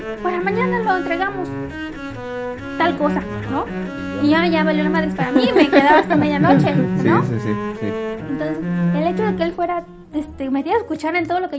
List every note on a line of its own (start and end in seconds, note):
0.00 0.17 A3
0.17 0.39 G#3
0.42 0.84 F#3
0.84 1.27 C#4
1.28 1.70 C#3
1.70 1.91 D#4
1.95 2.14 C#4
2.14 2.58 B3
2.59 2.99 C#4
2.99 3.21 F#3
3.22 3.43 G#3
3.44 3.66 A#3
3.68 3.86 F#3
3.86 4.29 C#4
4.29 5.16 F#3
5.17 5.60 B3
5.60 6.03 C#4
6.03 7.32 F#3
7.33 7.75 G#3
7.75 8.19 A3
8.20 8.61 D#3
8.61 9.04 F3
9.04 9.47 F#3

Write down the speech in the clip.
para mañana lo entregamos. Tal cosa, Ajá. ¿no? Y ya Y ya, me- ya valió la madre para mí, me quedaba hasta medianoche, ¿no? Sí, sí, sí, sí. Entonces, el hecho de que él fuera, este, metiera a escuchar en todo lo que